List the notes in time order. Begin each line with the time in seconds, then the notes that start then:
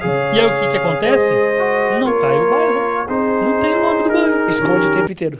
0.00 C#3 G#4 C#5 F5
1.03 G#3 C5 D#5
1.58 F#4
2.04 A#3 F4 A#4 C#5
3.07 C4 D#4 G#4 C5
3.58 C#4
4.07 D#4 A#4
4.59 D#3 C#4 G4